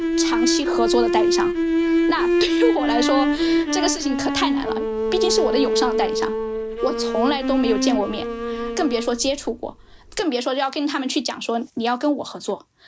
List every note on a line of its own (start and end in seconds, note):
0.00 0.61 E4
0.63 1.54 F4
1.54 2.16 E4
2.18 2.47 F4
2.47 2.77 E4
2.77 3.37 D4
3.37 3.66 E4
3.66 3.96 D4
4.02 4.63 C#4
4.63 6.77 A3
6.77 7.38 A#3
7.40 8.00 C4
8.00 9.23 A#3